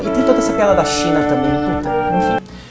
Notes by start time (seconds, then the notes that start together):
0.00 C#4 E4 A4 E5
0.59 D4 F#5
1.82 A#3 A#4 G5
2.10 A3 C5